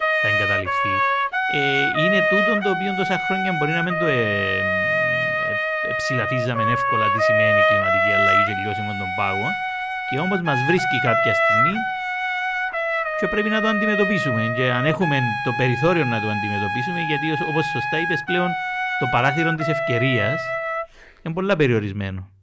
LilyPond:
\new Staff \with { instrumentName = "trumpet" } { \time 4/4 \tempo 4 = 92 dis''4 cis''4 fis''4 dis''4 | fis''2 dis''2~ | dis''2 cis''4 dis''4 | e''4 fis''2. |
gis''8 fis''8 e''4 fis''4. e''8 | dis''2. gis''4~ | gis''1 | fis''2 e''2 | }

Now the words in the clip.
θα εγκαταλειφθεί. Ε, είναι τούτο το οποίο τόσα χρόνια μπορεί να μην το ε, ε, ε ψηλαφίζαμε εύκολα τι σημαίνει η κλιματική αλλαγή και λιώσιμο των πάγων και όμως μας βρίσκει κάποια στιγμή και πρέπει να το αντιμετωπίσουμε. Και αν έχουμε το περιθώριο να το αντιμετωπίσουμε, γιατί όπως σωστά είπες πλέον, το παράθυρο της ευκαιρίας είναι πολύ περιορισμένο.